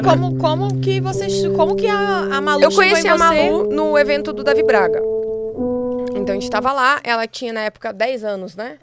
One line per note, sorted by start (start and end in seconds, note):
0.00 1.11 C3
1.13 3.35 G3
3.36 4.43 G#3
4.43 5.54 A3
5.57 6.68 B3